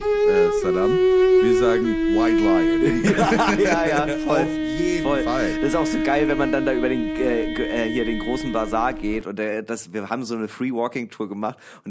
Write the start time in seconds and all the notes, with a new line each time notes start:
0.00 G#4
0.61 F#4
1.83 E4
3.08 D#4